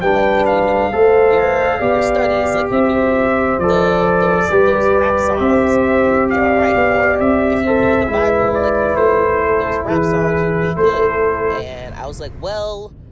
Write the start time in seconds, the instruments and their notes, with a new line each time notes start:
0.00 tuba G3, trombone D4, horn B4, trumpet G5
0.45 trumpet F5
0.92 tuba A3, trombone A4, horn C5
1.79 tuba B3, trombone G4, horn D5
2.70 tuba C4, horn C5, trumpet E5
3.57 tuba F3, trombone A4, trumpet D5
4.49 tuba G3, trombone G4, horn B4
5.39 tuba C4, horn C5, trumpet E5
6.29 horn D5, trumpet F5
6.75 tuba B3
7.19 tuba C4, trumpet E5
7.63 trombone A4, horn C5
8.06 tuba G#3, trombone E4, horn B4
8.54 trumpet D5
8.96 tuba A3, trumpet C5
9.45 horn A4
9.85 tuba E3, horn G#4, trumpet B4
10.76 tuba A3, horn A4, trumpet C5